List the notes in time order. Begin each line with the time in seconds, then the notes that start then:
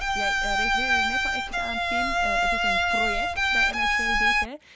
0.00 G5
1.52 F5
3.35 G5
3.73 G#5